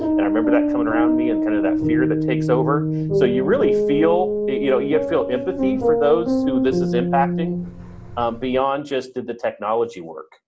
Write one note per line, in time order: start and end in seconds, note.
0.00 0.44 D#4
0.44 0.88 D4
0.89 1.79 D#4
1.81 3.09 D#3
3.09 3.54 G3
3.58 4.91 G#3
4.91 5.58 C#4
5.58 5.80 C4
5.81 6.25 A#3
6.25 6.70 C4
6.71 7.60 F3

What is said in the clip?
and i remember that coming around me and kind of that fear that takes over. So you really feel you know you feel empathy for those who this is impacting um, beyond just did the technology work.